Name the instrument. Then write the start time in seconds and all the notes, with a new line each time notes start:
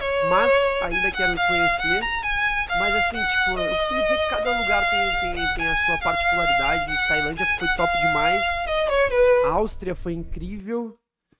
violin
0.00 C#5
0.91 G#5
1.13 F#5
1.36 F5
1.79 F#5
2.01 A#5
2.22 G#5
2.68 F5
3.13 F#5
3.56 D#5
4.45 F5
5.36 F#5
5.59 G#5
6.00 F5
6.87 F#5
7.37 G#5
7.60 F#5
7.78 F5
8.66 D#5
8.89 C#5
9.10 B4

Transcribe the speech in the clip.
Mas ainda quero conhecer. Mas assim, tipo, eu costumo dizer que cada lugar tem, tem, tem a sua particularidade. Tailândia foi top demais. A Áustria foi incrível.